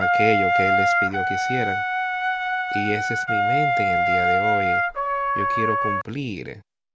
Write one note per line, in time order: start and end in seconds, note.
0.00 1.09 F5
1.13 3.27 F#5
3.27 4.90 F5
4.95 6.01 C#5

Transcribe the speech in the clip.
aquello que Él les pidió que hicieran. Y esa es mi mente en el día de hoy. Yo quiero cumplir